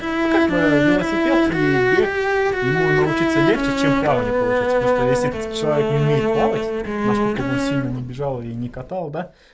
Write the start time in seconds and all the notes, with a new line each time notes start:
0.00 E4
0.49 D4
1.00 E4
1.52 F#4
2.02 G4
2.53 F#4
3.04 E4
3.54 C#4
4.06 B3
5.32 A3
6.85 G#3
7.39 C#4